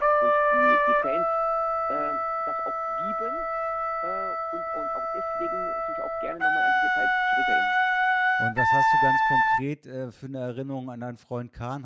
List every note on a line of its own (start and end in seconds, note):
0.00 1.03 D5
1.03 6.38 E5
6.39 8.54 F#5
8.55 9.62 A5